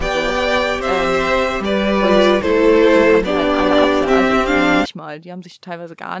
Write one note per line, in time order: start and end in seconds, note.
0.00 0.79 B3
0.00 2.01 G4
0.00 0.81 D5
0.00 0.81 G5
0.79 1.59 C4
0.79 1.62 C5
0.79 1.62 E5
1.59 2.41 G3
1.59 2.42 B4
1.59 2.41 D5
2.01 2.41 F4
2.41 3.23 A3
2.41 3.23 E4
2.41 3.23 A4
2.41 3.22 C5
3.23 4.04 B3
3.23 4.06 D4
3.23 4.86 G4
3.23 4.05 D5
4.04 4.85 C4
4.04 4.47 C4
4.04 4.46 E5
4.46 4.86 D4
4.46 4.86 F5